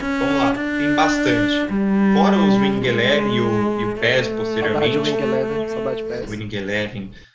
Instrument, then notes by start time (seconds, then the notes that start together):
cello
0.00 C#4
0.55 D4
1.69 G3
2.86 G#3
3.96 A3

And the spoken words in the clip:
vamos lá, porque tem bastante. Fora os Wing Eleven e o, e o PES posteriormente. Saudade Wing Eleven, saudade PES. Winning Eleven.